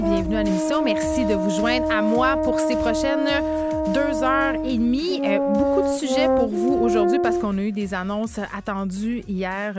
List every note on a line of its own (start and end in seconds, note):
0.00 0.23 E4
0.23 5.03 D#4
5.07 6.01 C#4
6.01 6.49 C4
6.51 7.47 F4